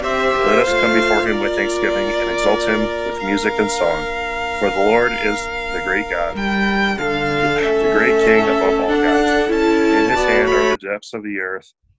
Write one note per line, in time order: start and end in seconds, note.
0.00 0.35 C4
0.00 0.63 G4
0.00 1.28 C5
0.00 0.64 E5
0.35 0.66 A#3
0.64 1.29 A3
0.64 3.19 F4
0.64 1.25 F5
1.25 6.34 A#3
1.25 6.98 A#4
1.25 3.15 D5
3.19 7.60 D4
3.19 6.35 F5
6.34 6.97 G3
6.34 6.98 G5
6.98 7.61 D3
6.98 10.14 A4
6.98 7.61 F5
7.60 8.87 A3
7.60 8.86 C#4
7.60 8.88 E5
8.87 9.47 D4
8.87 9.49 D4
8.87 9.51 F#5
9.47 10.12 C#4
9.47 10.10 E4
9.47 10.46 A5
10.12 10.46 B3
10.12 10.75 F#4
10.12 10.45 D5
10.45 10.75 A3
10.45 10.75 C#5
10.45 10.75 B5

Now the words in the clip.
Let us come before him with thanksgiving and exalt him with music and song. For the Lord is the great God, the, the great King above all gods. In his hand are the depths of the earth,